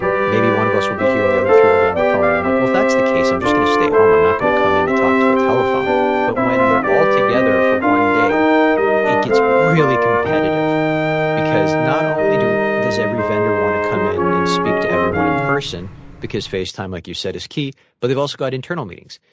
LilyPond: <<
  \new Staff \with { instrumentName = "trumpet" } { \time 4/4 \tempo 4 = 123 d''2 e''4 f''4 | g''8 f''8 e''2 d''4 | c''4 d''4 e''4 g''4~ | g''4 e''4 d''4 dis''4 |
f''4 g''4 dis''4 f''4 | d''4 g''2.~ | g''4 dis''2 c''4~ | c''4 cis''4 dis''4 f''4 | }
  \new Staff \with { instrumentName = "horn" } { \time 4/4 b'2 c''2 | d''4 c''2 a'4~ | a'4 g'2.~ | g'4 c''4 b'4 c''4 |
ais'2. c''4 | ais'1~ | ais'2. gis'4~ | gis'1 | }
  \new Staff \with { instrumentName = "trombone" } { \time 4/4 g'2. a'4 | g'2. f'4 | e'4 d'4 c'2 | d'4 e'8 f'8 g'2 |
f'4 dis'4. d'8 c'4 | f'4 dis'2.~ | dis'1~ | dis'4 cis'4. c'8 cis'4 | }
  \new Staff \with { instrumentName = "tuba" } { \time 4/4 g2 c'8 b8 a4 | b4 c'2 d'4 | a4 b4 c'2 | b4 c'4 g4 c'4 |
d'4 dis'4 g4 a4 | ais4 dis2.~ | dis4 g2 gis4~ | gis8 fis8 f4 fis8 f8 dis8 cis8 | }
>>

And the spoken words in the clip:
maybe one of us will be here and the other three will be on the phone. And I'm like, well, if that's the case, I'm just going to stay home. I'm not going to come in to talk to a telephone. But when they're all together for one day, it gets really competitive because not only do does every vendor want to come in and speak to everyone in person because FaceTime, like you said, is key, but they've also got internal meetings.